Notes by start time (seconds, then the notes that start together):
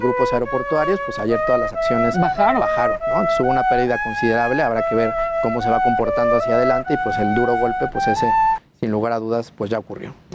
0.00 B4
0.44 C#5
1.28 D#5
1.74 E5
2.13 F#5
2.35 E5
2.55 D#5
3.00 E5
3.42 F#5
3.86 G#5
4.72 E5
5.58 F#5
6.03 D5
6.39 E5
6.84 F#5
7.94 G5
8.14 A5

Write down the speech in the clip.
grupos aeroportuarios, pues ayer todas las acciones bajaron. bajaron ¿no? Entonces hubo una pérdida considerable, habrá que ver cómo se va comportando hacia adelante y pues el duro golpe, pues ese, sin lugar a dudas, pues ya ocurrió.